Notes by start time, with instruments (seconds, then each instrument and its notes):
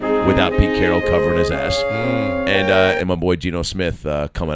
0.00 tuba G#3, viola C4, horn D#4, trumpet G#4
0.49 tuba C4, viola D#4, horn G#4, trumpet D#5
1.00 tuba G#3, viola G#4, horn C5
1.49 tuba C#4, horn C#5, trumpet F5
2.02 tuba C4
2.51 tuba A#3, viola A#4, trumpet G5